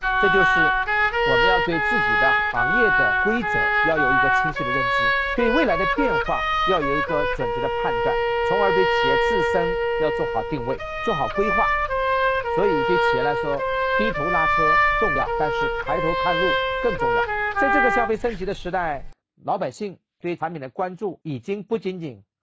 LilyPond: \new Staff \with { instrumentName = "oboe" } { \time 4/4 \tempo 4 = 106 fis'4. gis'8 ais'4 gis'4~ | gis'8 fis'4. gis'4 fis'4 | cis''4. b'8 cis''8 ais'8 dis''4 | cis''8 b'8 ais'2.~ |
ais'2. dis''4 | d''4 c''4 ais'2 | c''4 d''2 ais'4 | c''2 ais'8 gis'8 g'4 | }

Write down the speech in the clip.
这就是我们要对自己的行业的规则要有一个清晰的认知，对未来的变化要有一个准确的判断，从而对企业自身要做好定位、做好规划。所以，对企业来说，低头拉车重要，但是抬头看路。更重要，在这个消费升级的时代，老百姓对产品的关注已经不仅仅